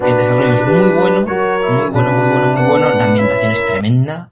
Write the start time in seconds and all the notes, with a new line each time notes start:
0.00 B3 D4 F#4 B4
0.64 G3 B4
1.26 F#3 F#4 A#4 C#5
1.61 E4
1.92 B2 D4 F#4 B4
2.55 B3 B4 F#5
3.18 C#4 E4 E5
3.51 A#4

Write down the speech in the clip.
el desarrollo es muy bueno, muy bueno, muy bueno, muy bueno. La ambientación es tremenda,